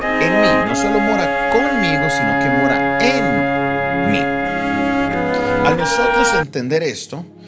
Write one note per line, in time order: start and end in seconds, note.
0.00 0.67 C4
0.00 0.64 D#4
0.00 5.77 G#4
0.00 0.66 D#5
0.64 6.41 C#4
0.64 1.98 C#4
0.64 5.78 F5
1.98 4.45 C#3
4.46 5.12 C#4
5.13 5.79 B3
5.77 6.43 A#3
5.77 6.43 A#4
5.77 6.43 G5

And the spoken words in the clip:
en mí. No solo mora conmigo, sino que mora en mí. Al nosotros entender esto,